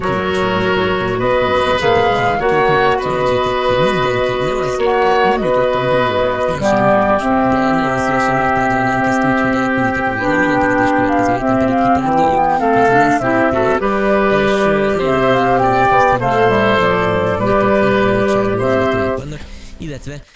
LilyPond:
<<
  \new Staff \with { instrumentName = "flute" } { \time 4/4 \tempo 4 = 100 cis''2 dis''4 f''4 | fis''4 dis''2. | fis''4 dis''2 d''4 | e''1 |
g''2~ g''8 f''8 e''8 f''8 | g''4 f''4 e''4 d''4~ | d''4 e''8 f''8 g''4 f''8 e''8 | d''2. e''4 | }
  \new Staff \with { instrumentName = "oboe" } { \time 4/4 ais'2 b'2 | cis''4 b'2. | cis''4 b'2 g'4~ | g'1~ |
g'1~ | g'4 a'4 g'8 a'8 b'4~ | b'4 c''4 d''4 c''4~ | c''4 b'2 c''4 | }
  \new Staff \with { instrumentName = "clarinet" } { \time 4/4 fis'2. gis'4 | fis'1~ | fis'2. b4 | c'1~ |
c'4 d'2 c'4~ | c'8 b8 c'8 d'8 e'8 fis'8 g'4~ | g'2. a'4~ | a'4 g'2. | }
  \new Staff \with { instrumentName = "bassoon" } { \time 4/4 fis2 b4 ais8 gis8 | ais4 b2. | ais4 b2 g4 | c'4 c2 c'4~ |
c'4 b2 c'4 | e4 a4 c'4 g4~ | g4 c'4. b8 a8 g8 | f4 g2 c'4 | }
>>